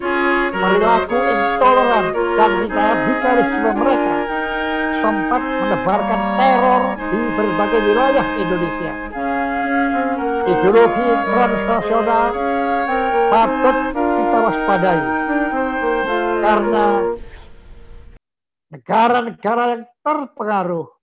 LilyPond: <<
  \new Staff \with { instrumentName = "flute" } { \time 4/4 \tempo 4 = 112 cis''4. dis''8 f''4 dis''4 | cis''4 dis''4 f''8 fis''8 gis''4 | g''2 gis''4 ais''4~ | ais''4 gis''2.~ |
gis''4 f''2 fis''4 | f''4 dis''2 f''4 | g''4 gis''4 f''4 g''4~ | g''2 f''8 dis''8 cis''4 | }
  \new Staff \with { instrumentName = "oboe" } { \time 4/4 gis'4 ais'8 c''8 cis''4 c''4 | ais'4 gis'2 ais'4~ | ais'2 c''4 cis''4~ | cis''4 c''2.~ |
c''4 gis'2 ais'8 c''8 | cis''2 c''4 cis''4~ | cis''4 c''4 ais'2~ | ais'4 c''2 ais'4 | }
  \new Staff \with { instrumentName = "clarinet" } { \time 4/4 f'4 fis'4 gis'4. fis'8 | f'4 dis'4 cis'8 dis'8 f'4 | dis'2. ais4~ | ais4 dis'2.~ |
dis'4 cis'2~ cis'8 dis'8 | f'8 cis'8 ais'4 gis'2 | ais'4 dis'4 f'4 dis'4~ | dis'2 f'2 | }
  \new Staff \with { instrumentName = "bassoon" } { \time 4/4 cis'4 fis4 cis4 gis4 | ais4 c'4 cis'4 d'4 | dis'2 c'4 g4~ | g4 gis2.~ |
gis4 cis4 cis'8 c'8 ais4 | gis4 g4 gis4 cis'4 | c'8 ais8 c'4 d'4 dis'4~ | dis'8 d'8 c'8 ais8 a4 ais4 | }
>>